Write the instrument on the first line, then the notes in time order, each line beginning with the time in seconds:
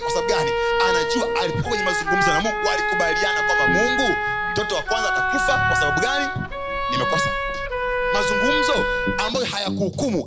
oboe
0.00 A#4
1.64 G#4
2.05 G4
2.43 G#4
4.85 F#4
6.51 C#5
7.70 B4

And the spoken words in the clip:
Kwa sababu gani? Anajua alipokuwa kwenye mazungumzo na mungu alikubaliana kwamba mungu mtoto wa kwanza atakufa. Kwa sababu gani? Nimekosa mazungumzo ambayo hayakuhukumu.